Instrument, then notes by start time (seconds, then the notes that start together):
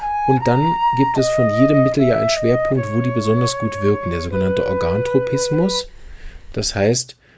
flute
0.00 G#5
0.39 A#5
1.15 D#5
1.98 E5
2.35 D#5
2.76 C#5
4.30 B4